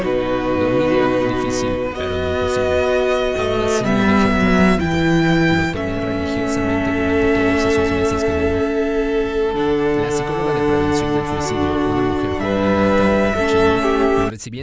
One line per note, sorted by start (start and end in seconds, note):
0.00 1.91 B2
0.00 1.90 D#4
0.00 1.92 F#4
0.00 1.94 B4
1.91 3.34 B3
1.91 3.84 F#4
1.91 6.67 B4
1.91 3.85 D#5
3.36 3.84 A3
3.84 4.31 G3
3.84 4.79 B3
3.84 4.79 E5
4.31 4.78 F#3
4.79 5.72 E3
4.79 5.75 E4
4.79 5.74 G5
5.72 9.53 A3
5.72 9.54 C#4
5.72 9.55 E5
6.67 11.43 A4
9.53 12.38 D3
9.53 13.35 D4
9.53 12.39 F#5
11.45 12.40 F#4
12.38 13.33 G3
12.38 13.35 B4
12.38 14.30 E5
13.35 14.30 A3
13.35 14.30 C#4
13.35 13.82 A4
13.82 14.30 G4